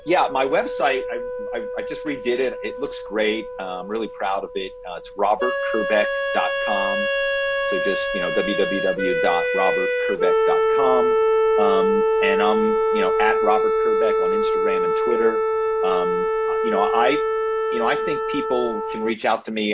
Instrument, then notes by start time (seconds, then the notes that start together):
clarinet
0.00 B4
5.38 C#5
8.97 B4
10.17 A4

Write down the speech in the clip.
Yeah, my website, I, I, I, just redid it. It looks great. I'm really proud of it. Uh, it's robertkerbeck.com. So just, you know, www.robertkerbeck.com. Um, and I'm, you know, at Robert Kerbeck on Instagram and Twitter. Um, you know, I, you know, I think people can reach out to me.